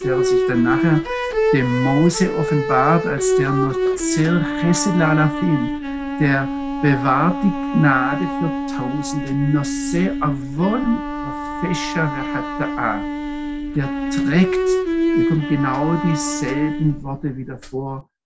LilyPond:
\new Staff \with { instrumentName = "viola" } { \time 4/4 \tempo 4 = 113 fis'4 e'4 b'8 a'8 b'4 | a'2 fis'8 g'8 fis'8 e'8 | d'2. cis'4~ | cis'1~ |
cis'1 | d'1~ | d'2 cis'4 fis'4 | e'4 d'2. | }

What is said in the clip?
der er sich dann nachher dem Mose offenbart, als der Nozer Chesed Lalafim, der bewahrt die Gnade für Tausende, Nozer Avon Der trägt hier kommen genau dieselben Worte wieder vor